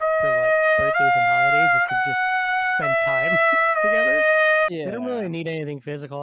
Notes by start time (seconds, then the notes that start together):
0.00 D#5
0.93 F5
1.87 F#5
2.82 E5
3.75 D#5